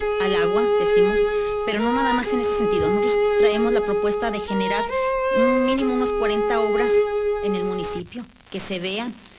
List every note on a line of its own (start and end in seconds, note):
0.00 1.77 G#4
1.77 2.22 A#4
2.24 4.46 G#4
4.46 4.89 A#4
4.89 5.78 C5
5.78 8.00 G#4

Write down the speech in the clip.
al agua, decimos, pero no nada más en ese sentido. Nosotros traemos la propuesta de generar un mínimo unos 40 obras en el municipio que se vean